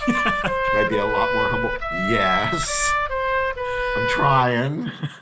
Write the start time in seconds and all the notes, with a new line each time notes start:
0.00 D5
0.47 C5
0.90 B4
1.80 E5
2.66 D5
3.09 C5
3.56 B4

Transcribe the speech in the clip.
Should I be a lot more humble? Yes. I'm trying,